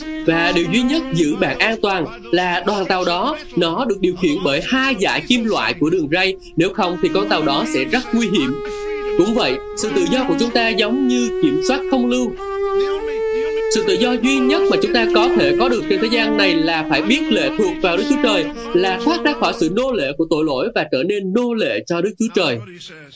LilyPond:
\new Staff \with { instrumentName = "viola" } { \time 4/4 \tempo 4 = 97 dis'8 d'8 c'4 f'2~ | f'1~ | f'2. dis'4~ | dis'4 gis'2. |
cis'4 fis'2. | g'4 a'2 g'4 | f'4. dis'8 d'4 dis'4~ | dis'4 d'4 ais2 | }